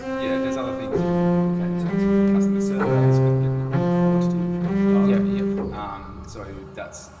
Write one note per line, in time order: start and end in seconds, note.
0.00 0.92 C4
0.95 1.88 F3
1.89 2.81 G3
2.84 3.73 C3
3.73 4.66 F3
4.67 5.59 G3